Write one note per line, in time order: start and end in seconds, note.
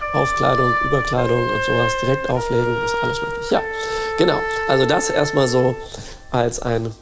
0.00 1.16 D5
1.16 2.34 C5
2.35 3.52 A#4
3.54 5.89 A4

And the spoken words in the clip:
Aufkleidung, Überkleidung und sowas direkt auflegen, ist alles möglich. Ja, genau. Also das erstmal so als ein